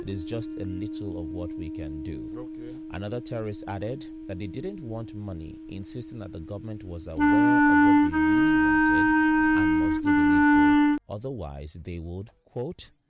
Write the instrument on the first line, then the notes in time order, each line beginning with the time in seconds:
clarinet
0.00 D#4
7.16 D4
8.10 D#4
10.03 D4